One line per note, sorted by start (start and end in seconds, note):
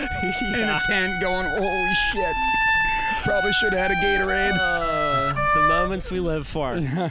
0.00 1.61 F#5
1.61 2.15 G#5
2.15 3.22 A5
3.23 3.76 F#5
3.76 4.27 G5
4.27 4.80 F#5
4.80 5.33 E5
5.35 5.88 D5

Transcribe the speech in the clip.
in a tent going, holy shit. Probably should have had a Gatorade. Uh, the moments we live for.